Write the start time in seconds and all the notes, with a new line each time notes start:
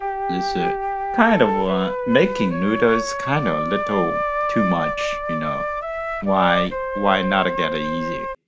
0.00 G4
1.23 A4
1.67 B4
2.50 C#5
3.31 D5
5.81 E5
6.25 D5
6.70 C5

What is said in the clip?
This uh, kind of uh, making noodles kind of a little too much, you know. Why why not get it easy?